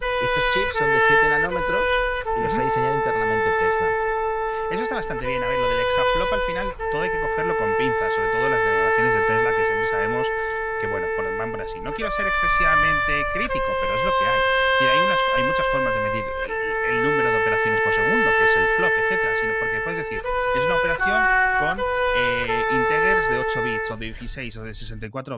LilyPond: \new Staff \with { instrumentName = "oboe" } { \time 4/4 \tempo 4 = 80 b'4 a'4 b'4 a'4~ | a'2. b'4~ | b'4 a'2.~ | a'1 |
d''2 c''2~ | c''2 a'2~ | a'2. b'4 | fis'4 b'4 a'2 | }